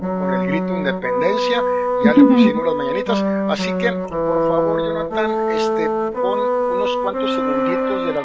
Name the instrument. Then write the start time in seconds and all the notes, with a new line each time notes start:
bassoon
0.00 F#3
1.01 B3
3.06 G3
3.57 F#3
4.10 E3
5.09 A3
6.13 B3
7.11 C4